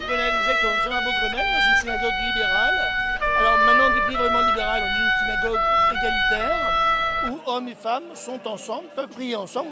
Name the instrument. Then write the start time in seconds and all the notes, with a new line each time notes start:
oboe
0.00 E5
0.90 F#5
1.36 G5
1.86 F#5
3.20 D5
4.13 E5
4.58 F#5
5.53 E5
5.94 F#5
6.39 E5